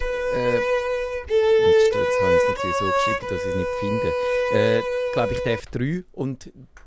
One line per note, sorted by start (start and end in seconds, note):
0.00 1.24 B4
1.28 1.91 A4
1.91 2.55 B4
2.56 3.20 C#5
3.21 5.60 B4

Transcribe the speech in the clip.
äh, jetzt, jetzt habe ich es natürlich so geschrieben, dass ich es nicht finde, äh, glaube ich, der F3 und